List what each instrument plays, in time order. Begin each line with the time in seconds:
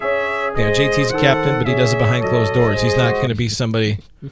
0.00 tuba C#4, trombone G#4, horn C#5, trumpet E5
0.54 tuba G#3, horn C5, trumpet D#5
1.09 tuba D#3, trombone A4, trumpet F#5
1.64 tuba C#3, trombone G#4, horn C#5, trumpet E5
2.20 tuba F#3, trombone A4, trumpet D#5
2.72 tuba G#3, trombone G#4, horn C5
3.02 trombone F#4